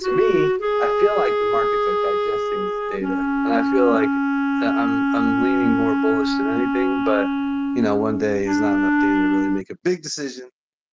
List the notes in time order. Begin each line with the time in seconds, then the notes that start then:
0.00 F#4
0.59 G#4
2.99 C#4
8.44 D4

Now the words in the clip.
To me, I feel like the markets are digesting this data, and I feel like uh, I'm I'm leaning more bullish than anything. But you know, one day is not enough data to really make a big decision.